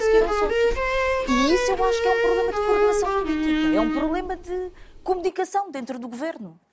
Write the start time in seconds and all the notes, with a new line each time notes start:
0.00 A4
0.26 G#4
0.49 A#4
0.75 C5
1.27 C#5
1.49 B4
1.77 A#4
2.52 G#4
3.04 G4
3.25 D#4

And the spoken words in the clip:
seguir aos outros. E isso eu acho que é um problema de coordenação política, é um problema de comunicação dentro do governo.